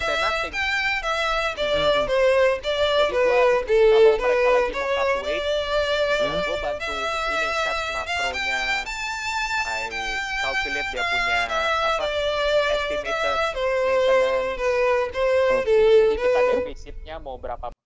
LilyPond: \new Staff \with { instrumentName = "violin" } { \time 4/4 \tempo 4 = 115 e''4 g''4 e''4 d''4 | c''4 d''4 b'4 a'4 | b'4 cis''4 d''2~ | d''4 e''2~ e''8 f''8 |
g''4 a''2 g''4~ | g''4 f''4 e''4 d''4~ | d''4 e''4 c''2 | b'4 c''4 a'4 b'4 | }